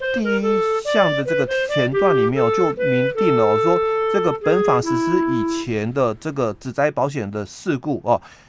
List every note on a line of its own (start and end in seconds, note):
0.00 0.21 C5
0.23 0.41 A#4
0.41 0.83 A4
0.84 1.25 D5
1.25 1.46 B4
1.47 1.68 C5
1.69 1.90 D5
1.91 2.32 G4
2.33 2.75 A4
2.76 3.14 B4
3.14 4.40 A4
4.41 4.82 G#4
4.82 5.66 E4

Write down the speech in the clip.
第一项的这个前段里面哦，就明定了哦，说这个本法实施以前的这个职灾保险的事故哦，